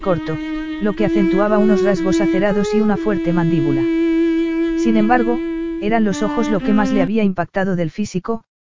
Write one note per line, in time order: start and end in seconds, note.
0.01 0.97 D#4
0.97 1.46 E4
1.47 1.95 F#4
1.96 2.45 E4
2.47 2.95 G#4
2.95 6.10 E4
6.10 6.59 D4
6.60 7.08 C4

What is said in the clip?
corto, lo que acentuaba unos rasgos acerados y una fuerte mandíbula. Sin embargo, eran los ojos lo que más le había impactado del físico,